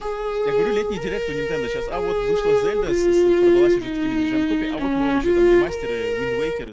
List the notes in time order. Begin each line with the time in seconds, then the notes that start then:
0.00 G#4
0.96 A#4
1.91 G#4
2.87 F4
3.81 D#4
4.78 C#4
5.23 F4
5.68 A#4